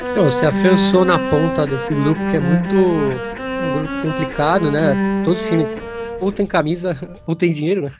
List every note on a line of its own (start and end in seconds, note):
0.00 0.48 B3
0.50 0.94 G3
0.94 1.66 C4
1.68 1.91 A#3
1.91 2.15 G#3
2.15 2.39 G3
2.40 2.64 F3
2.64 2.88 G3
2.88 3.12 G#3
3.12 3.36 A#3
3.37 3.85 C4
3.85 4.06 C#4
4.06 4.30 C4
4.32 4.53 A#3
4.53 4.77 G#3
4.80 5.28 G3
5.29 5.77 A3
5.79 6.27 A#3